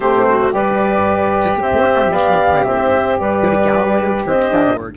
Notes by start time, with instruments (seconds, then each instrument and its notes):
0.00 bassoon A3, saxophone C4, clarinet G4, flute C5
0.28 clarinet F#4
0.50 bassoon G3, saxophone G4, clarinet B4, flute D5
1.59 bassoon C4, clarinet C5, flute E5
2.11 bassoon B3, clarinet D5, flute F5
2.63 bassoon C4, clarinet C5, flute E5
3.18 bassoon G3, clarinet B4, flute D5
4.25 bassoon C4, clarinet C5, flute D#5
4.50 bassoon D4